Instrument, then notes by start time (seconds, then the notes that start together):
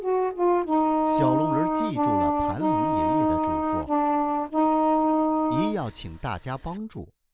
saxophone
0.00 F#4
0.34 F4
0.64 D#4
1.91 D4
2.56 D#4
3.84 D4
4.49 D#4